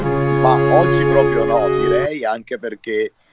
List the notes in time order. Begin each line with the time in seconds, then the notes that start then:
0.00 C#3 F4 G#4 C#5
1.54 F#4 D#5